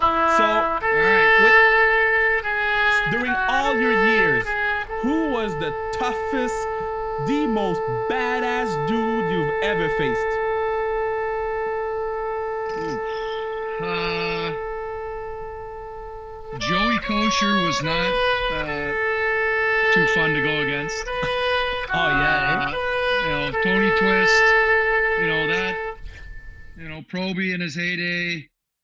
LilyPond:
\new Staff \with { instrumentName = "oboe" } { \time 4/4 \tempo 4 = 74 e'4 a'2 gis'4 | fis'8 a'4 gis'8 a'2~ | a'1~ | a'1~ |
a'1~ | a'8 d''8 cis''4 b'4 a'4~ | a'2 b'4 fis'4 | b'4 a'2. | }